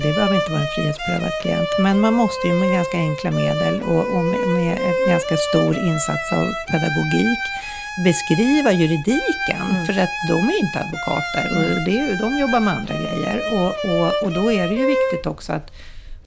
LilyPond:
\new Staff \with { instrumentName = "violin" } { \time 4/4 \tempo 4 = 126 d''4 dis''4 f''8 dis''8 d''4 | c''2. d''4 | b'2 c''4 d''4 | e''2 g''2 |
gis''2. g''4 | gis''2. f''4~ | f''4 g''2 dis''4~ | dis''4 d''4 dis''4 c''4 | }